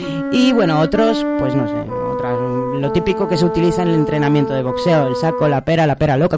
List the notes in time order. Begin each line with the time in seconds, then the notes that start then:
0.00 C#4
0.92 D4
1.87 B3
2.80 A3
4.64 B3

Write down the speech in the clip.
Y bueno, otros, pues no sé, otras, lo típico que se utiliza en el entrenamiento de boxeo, el saco, la pera, la pera loca.